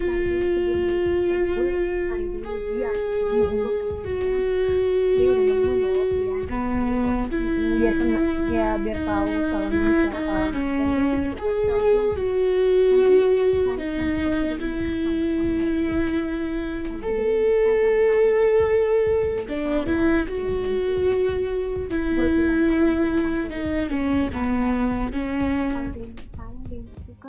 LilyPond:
\new Staff \with { instrumentName = "viola" } { \time 4/4 \tempo 4 = 74 f'2. gis'4~ | gis'4 fis'2. | b4 e'2 dis'4 | e'8 dis'8 cis'4 gis'4 fis'4~ |
fis'4 dis'4 e'2~ | e'4 a'2. | d'8 e'8 fis'2 e'4~ | e'4 dis'8 cis'8 b4 cis'4 | }